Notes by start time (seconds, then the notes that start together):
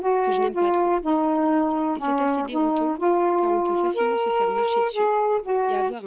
0.00 F#4
0.51 F4
1.01 D#4
1.98 C#4
2.50 D#4
2.97 F4
3.94 A#4
4.91 G#4
5.42 F#4